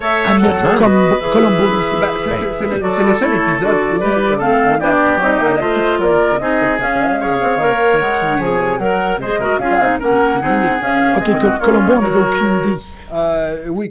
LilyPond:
<<
  \new Staff \with { instrumentName = "flute" } { \time 4/4 \tempo 4 = 150 e''4 fis''4 dis''4 e''4~ | e''2. d''4 | cis''4 d''2 f''4 | d''4 dis''2 d''4 |
dis''4 f''2. | fis''4 gis''4 fis''4 dis''4 | f''4 fis''2 f''4 | dis''4 cis''2. | }
  \new Staff \with { instrumentName = "oboe" } { \time 4/4 cis''4 a'4 b'2~ | b'2. a'4~ | a'2 b'4 a'4 | g'2 c''4 ais'4 |
gis'2 cis''2~ | cis''2 ais'4 c''8 ais'8 | gis'4 ais'4 gis'2~ | gis'8 fis'8 f'4 ais'2 | }
  \new Staff \with { instrumentName = "clarinet" } { \time 4/4 a'4. gis'8 fis'4 gis'4~ | gis'2. fis'4 | e'4 fis'4 g'4 c'4 | d'4 dis'4 f'2 |
dis'4 cis'4 gis'4 ais'4~ | ais'4 gis'4 ais'4 gis'8 fis'8 | f'8 dis'8 cis'4 dis'4 cis'4 | c'4 cis'4 fis'2 | }
  \new Staff \with { instrumentName = "bassoon" } { \time 4/4 a4 fis4 b4 e4~ | e2. fis8 g8 | a4 d4 g4 a4 | b4 c'8 ais8 a4 ais4 |
c'4 cis'4. c'8 ais4 | gis4 f4 fis4 gis4 | cis'8 c'8 ais4 c'4 cis'4 | gis4 ais8 gis8 fis2 | }
>>